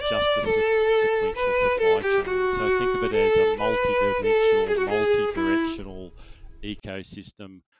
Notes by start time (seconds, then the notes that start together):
0.00 D5
0.44 A4
1.35 B4
1.78 A4
2.02 G4
2.26 F#4
3.12 A4
3.57 B4
4.22 A4
4.67 G#4
4.77 F#4
4.89 G#4
5.35 E4